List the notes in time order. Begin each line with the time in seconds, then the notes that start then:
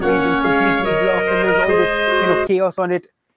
0.00 A#3 C#4 C#5 F#5
0.42 G#3 F5
0.83 F#3 A#4 D#5
1.26 C5
1.45 A#4
1.65 G#3 G#4 C5
2.07 F#4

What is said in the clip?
reasons completely blocked and there's all this you know chaos on it